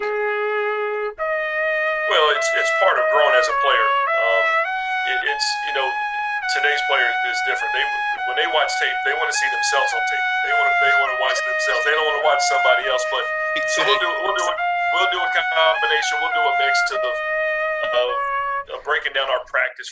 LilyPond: \new Staff \with { instrumentName = "trumpet" } { \time 4/4 \tempo 4 = 103 gis'2 dis''2 | e''4 dis''4 cis''4 e''4 | fis''4 gis''2 fis''4~ | fis''4 gis''4 fis''2 |
gis''4 fis''4 f''4 dis''4~ | dis''4 f''4 dis''2~ | dis''4 f''4 fis''4 gis''8 fis''8 | f''4 dis''2 cis''4 | }